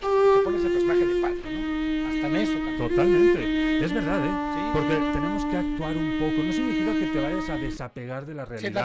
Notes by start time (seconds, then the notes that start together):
0.02 G4
0.45 F4
1.44 D#4
2.89 F4
3.38 D#4
3.88 D4
5.81 D#4